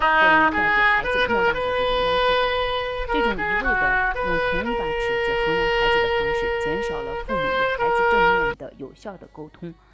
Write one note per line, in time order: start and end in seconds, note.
0.00 0.51 D#4
0.52 1.03 G#4
1.03 1.28 B4
1.28 1.54 A#4
1.54 3.08 B4
3.08 3.33 A#4
3.37 3.63 G#4
3.63 4.14 F#4
4.14 4.64 B4
4.64 7.23 A#4
7.27 7.78 C5
7.78 8.54 A#4